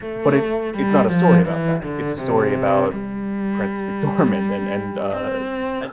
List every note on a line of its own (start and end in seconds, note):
0.00 0.74 A3
0.74 1.08 G3
1.08 1.45 F3
1.45 1.82 E3
1.82 2.18 D3
2.18 2.91 C3
2.92 5.11 G3
5.13 5.85 C4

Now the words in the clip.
but it it's not a story about that it's a story about Frances McDormand and and uh And